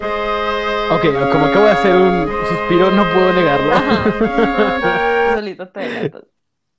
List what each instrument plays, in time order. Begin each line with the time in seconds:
0.00 bassoon G#3, clarinet G#4, oboe C5, flute D#5
1.12 bassoon C#4, oboe C#5, flute F5
1.71 bassoon C#3
2.25 bassoon G#3, oboe C5, flute D#5
4.22 bassoon C#4, oboe C#5, flute F5
4.52 bassoon C4
4.80 bassoon A#3, clarinet A#4, flute G5